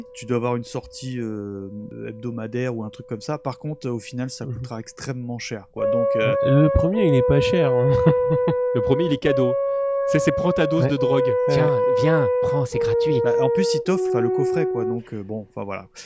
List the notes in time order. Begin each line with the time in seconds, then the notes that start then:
0.00 B4
5.77 C#5
6.93 B4
9.23 C#5
10.96 B4
12.72 A#4
13.85 F#4